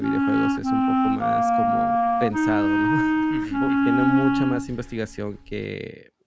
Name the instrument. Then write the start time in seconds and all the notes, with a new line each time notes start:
clarinet
0.00 C#4
0.62 C4
1.17 A#3
2.30 D#4
3.49 C#4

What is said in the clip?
videojuegos es un poco más como pensado, ¿no? Tiene mucha más investigación que